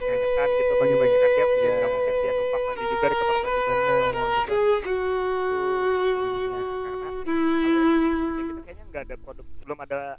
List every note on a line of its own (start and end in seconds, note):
0.00 2.76 B4
2.76 3.45 A#4
3.45 4.12 B4
4.12 4.47 A#4
4.48 4.82 G#4
4.85 7.25 F#4
7.25 8.63 E4